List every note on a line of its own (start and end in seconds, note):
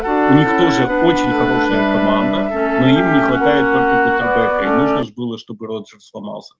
0.00 0.44 D4
0.00 0.43 F#4
0.00 0.86 A4
0.00 1.67 F#5
0.43 0.85 C#4
0.43 0.85 E4
0.85 1.27 B3
0.85 2.52 D4
0.85 2.49 B4
1.29 1.68 A3
1.68 2.51 G3
1.68 3.37 E5
2.49 3.36 A3
2.49 4.18 C#4
2.49 2.91 A4
2.94 3.32 G4
3.32 4.98 F#4
3.32 4.20 F#5
3.39 4.21 A#3
4.20 4.63 B3
4.20 4.59 B3
4.20 5.03 D5
4.59 5.03 A3
4.59 5.01 C#4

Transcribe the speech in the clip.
У них тоже очень хорошая команда, но им не хватает только квотербека. И нужно же было, чтобы Роджер сломался.